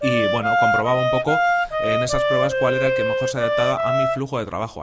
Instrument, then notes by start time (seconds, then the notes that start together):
clarinet
0.00 D5
0.42 F5
0.83 D#5
1.25 F5
1.70 D#5
2.08 D5
2.49 C5
3.36 D5
3.75 E5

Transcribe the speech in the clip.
y bueno, comprobaba un poco en esas pruebas cuál era el que mejor se adaptaba a mi flujo de trabajo,